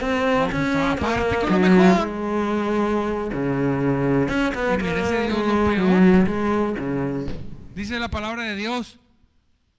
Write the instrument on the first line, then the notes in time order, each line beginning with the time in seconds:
cello
0.00 C4
0.51 C#4
0.97 A#3
1.49 F#3
1.95 G#3
3.33 C#3
4.28 C#4
4.54 B3
4.80 A#3
5.30 G#3
5.77 F#3
6.26 G#3
6.78 C#3